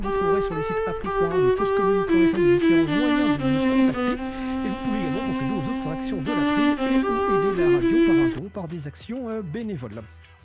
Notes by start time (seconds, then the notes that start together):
0.03 G4
0.51 A4
1.04 G4
1.30 F#4
1.56 G4
2.08 E4
2.35 F4
2.61 E4
2.86 D4
3.39 C4
3.93 B3
4.16 C4
6.26 D4
6.77 C4
7.02 G4
7.57 F4
7.80 E4